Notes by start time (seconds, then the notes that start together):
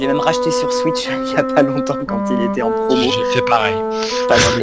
0.00 B3
1.03 C4
2.07 G3
2.57 A3
3.06 B3
3.57 A3
4.08 B3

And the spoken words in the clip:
l'ai même racheté sur Switch il y a pas longtemps quand il était en promo j'ai fait pareil il